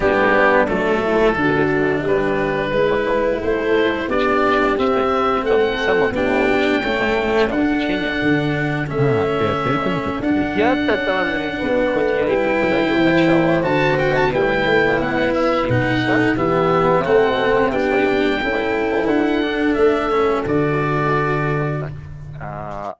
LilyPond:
<<
  \new Staff \with { instrumentName = "oboe" } { \time 4/4 \tempo 4 = 88 g'4 a'2 b'4~ | b'4 c''4 d''4 e''4 | fis''4 g''2 fis''4~ | fis''4 e''2 fis''4~ |
fis''2 g''2 | a''8 g''16 a''16 g''4 fis''8 e''8 fis''4 | e''4 fis''4 g''2 | fis''4 e''4 d''2 | }
  \new Staff \with { instrumentName = "horn" } { \time 4/4 d'4. e'8 fis'4 g'4 | b'4 a'4 g'2 | a'4 g'4 a'2~ | a'1~ |
a'4 b'2 c''4~ | c''4 b'2~ b'8 a'8 | g'4 a'4 g'4 a'4~ | a'1 | }
  \new Staff \with { instrumentName = "cello" } { \time 4/4 b4 a4 d'2 | e'2 d'4 c'4~ | c'4 d'4 a4 d'4~ | d'4 cis'2 d'4~ |
d'2 e'2 | fis'4 e'2 dis'4 | b4 c'4 d'4 e'4~ | e'8 d'4 cis'8 fis'2 | }
  \new Staff \with { instrumentName = "tuba" } { \time 4/4 g4 fis4 d4 g4 | gis4 a4 b4 c'4 | a4 b4 cis'4 d'4 | d4 a2 d'4 |
cis'4 b8 a8 g8 fis8 e4 | d4 g8 a8 b4 b,4 | e4 a4 b4 cis'4 | d'4 a4 d2 | }
>>